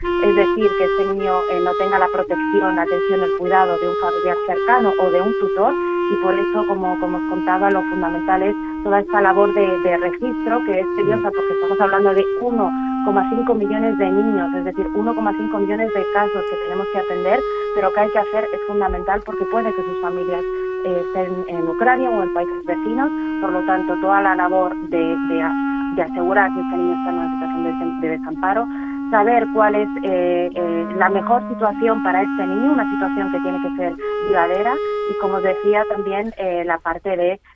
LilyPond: \new Staff \with { instrumentName = "clarinet" } { \time 4/4 \tempo 4 = 53 f'8 g'8 gis'4 dis'8 g'8 gis'4 | g'4 f'4 dis'2 | f'4 dis'8 f'8 g'4 c'4 | cis'4 dis'4 gis'2~ |
gis'4 fis'2 f'4 | dis'2 cis'4 c'4~ | c'4 cis'2 gis4 | cis'2 gis'2 | }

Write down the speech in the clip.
es decir, que este niño eh, no tenga la protección, la atención, el cuidado de un familiar cercano o de un tutor. Y por eso, como, como os contaba, lo fundamental es toda esta labor de, registro que es seriosa porque estamos hablando de 1,5 millones de niños, es decir, 1,5 millones de casos que tenemos que atender, pero que hay que hacer es fundamental porque puede que sus familias eh, estén en Ucrania o en países vecinos, por lo tanto, toda la labor de, de de asegurar si este niño está en una situación de, desamparo, saber cuál es eh, eh, la mejor situación para este niño, una situación que tiene que ser duradera y, como os decía, también eh, la parte de